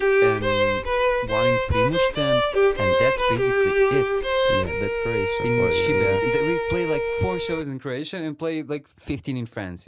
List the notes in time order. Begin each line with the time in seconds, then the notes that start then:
0.00 G4
0.41 C5
0.85 B4
1.27 C5
1.70 B4
1.91 C5
2.15 D5
2.54 G4
2.76 C5
3.17 B4
3.37 G4
4.22 C5
4.66 A#4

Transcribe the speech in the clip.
and one in Primošten, and that's basically it Yeah, that's Croatia in. Šibenik. Yeah. We play like four shows in Croatia and play like 15 in France.